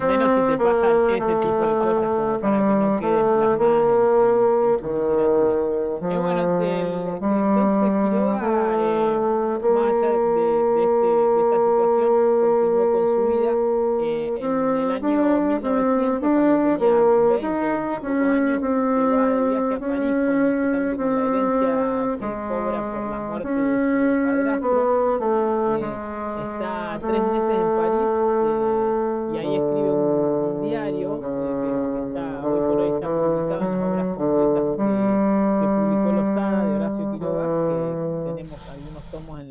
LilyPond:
\new Staff \with { instrumentName = "bassoon" } { \time 4/4 \tempo 4 = 50 c'8 ais8 a4 g8 a8 ais4 | dis4 f4 g4 a4 | ais1 | c'8 d'8 c'8 d'8 ais8 dis'8 cis'8 c'8~ |
c'8 cis'4 c'4 gis4 cis'8~ | cis'8 b8 a8 gis4 a4.~ | a8 d4. cis4 d8 e8 | fis8 d8 g2 e4 | }